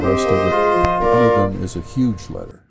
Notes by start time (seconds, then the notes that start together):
0.00 C4 G4 C5 D#5
0.25 A#3
0.50 G#3 F4
0.73 F3
1.00 A#3 A#4 D5